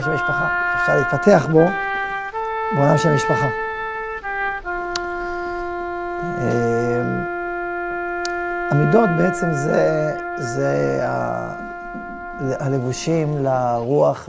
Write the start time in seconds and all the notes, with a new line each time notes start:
0.00 F4
1.56 G4
2.32 A4
4.22 G4
4.63 F4